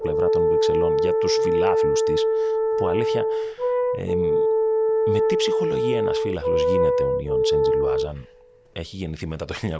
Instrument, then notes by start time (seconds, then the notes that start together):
horn
0.00 A4
3.58 B4
4.06 A4
6.41 B4
7.25 A4